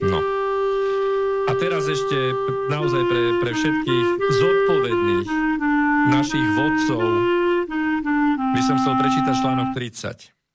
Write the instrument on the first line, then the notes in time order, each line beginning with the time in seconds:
clarinet
0.00 G4
2.79 F4
3.49 D#4
3.85 F4
4.18 G4
4.87 F4
5.24 D#4
5.58 D4
6.28 D#4
6.96 F4
7.67 D#4
8.02 D4
8.36 C4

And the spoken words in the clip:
No. A teraz ešte naozaj pre, pre všetkých zodpovedných našich vodcov by som chcel prečítať článok 30.